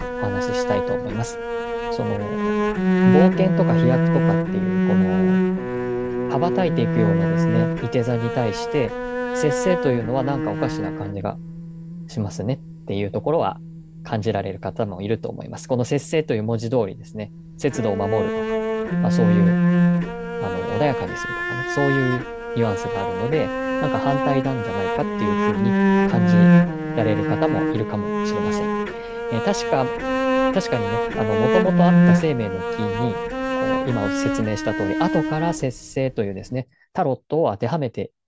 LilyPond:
\new Staff \with { instrumentName = "cello" } { \time 4/4 \tempo 4 = 54 b4 ais4 gis8 fis8 e4 | fis4 b,4 e4 ais4 | b4 dis4 e2~ | e1 |
a4 f4 ais4 f'4 | ais4 c'4 ais8 gis8 g8 f8 | dis4 gis4 ais4 c'8 ais8 | a8 f8 ais4 c'8 cis'8 dis'4 | }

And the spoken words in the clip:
お話ししたいと思います。その、冒険とか飛躍とかっていう、この、羽ばたいていくようなですね、伊手座に対して、節制というのはなんかおかしな感じがしますねっていうところは感じられる方もいると思います。この節制という文字通りですね、節度を守るとか、まあ、そういう、あの、穏やかにするとかね、そういうニュアンスがあるので、なんか反対なんじゃないかっていうふうに感じられる方もいるかもしれません。えー、確か、確かにね、あの、もともとあった生命の木に、こう、今説明した通り、後から節制というですね、タロットを当てはめて